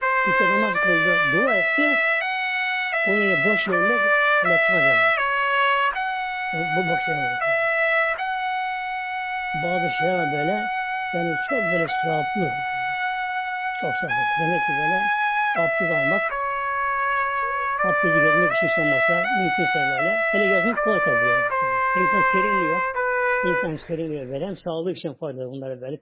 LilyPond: \new Staff \with { instrumentName = "trumpet" } { \time 4/4 \tempo 4 = 81 c''4 d''4 e''4 fis''4 | e''4 d''4 e''4 cis''4 | fis''2 e''4 fis''4~ | fis''2.~ fis''8 e''8 |
fis''2. gis''4~ | gis''4 e''4 cis''2 | d''4 e''4 fis''4 e''4 | d''4 c''2 b'4 | }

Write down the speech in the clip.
İki namaz kıldı. Dua etti. O neyle boş vermek Allah yakışmaz böyle böyle. Bu boş vermek böyle. Bazı şeyler var böyle. Yani çok böyle sevaplı böyle böyle. Çok sevaplı. Demek ki böyle abdest almak abdesti gelmek için hiç olmazsa mümkünse böyle. Hele yazın kolay tabi buraya. Hem insan serinliyor. İnsan serinliyor böyle. Hem sağlık için faydalı bunları böyle.